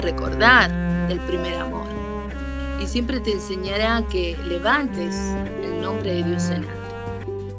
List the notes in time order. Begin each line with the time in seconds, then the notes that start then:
0.00 C3
0.57 F3
1.16 C4
1.72 G#3
2.33 C#4
2.89 G#3
4.35 C#4
4.88 G3
5.48 A3
6.05 F3
6.63 A#3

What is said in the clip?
recordar del primer amor y siempre te enseñará que levantes el nombre de Dios en alto.